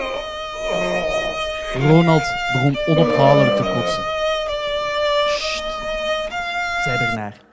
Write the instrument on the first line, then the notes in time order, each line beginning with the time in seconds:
violin
0.00 D#5
1.80 F5
2.74 D5
3.62 D#5
4.48 D5
5.40 D#5
6.30 F5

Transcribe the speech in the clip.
Ronald begon onophoudelijk te kotsen. Sst, zei Bernard.